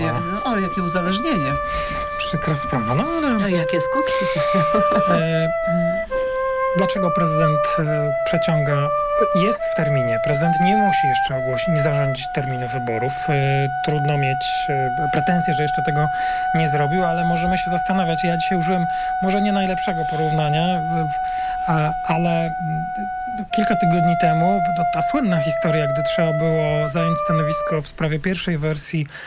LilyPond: \new Staff \with { instrumentName = "flute" } { \time 4/4 \tempo 4 = 69 d''1 | c''4 d''4 e''4 c''4 | d''4 e''4 d''4 e''4 | g''4 e''4 fis''2~ |
fis''1~ | fis''1~ | fis''2. f''4~ | f''4 e''2 d''4 | }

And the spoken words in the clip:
ja- no, ale jakie uzależnienie. Przykra sprawa, no ale... No jakie skutki? E, dlaczego prezydent e, przeciąga? Jest w terminie. Prezydent nie musi jeszcze ogłosić, nie zarządzić terminu wyborów. E, trudno mieć e, pretensje, że jeszcze tego nie zrobił, ale możemy się zastanawiać. Ja dzisiaj użyłem może nie najlepszego porównania, ale mm, no, kilka tygodni temu no, ta słynna historia, gdy trzeba było zająć stanowisko w sprawie pierwszej wersji